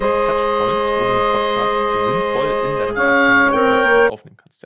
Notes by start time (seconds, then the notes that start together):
0.00 G#3 G#4 C5 D#5
2.94 C#4 C#5 F5
3.51 C4 A#4 G5
3.83 A#3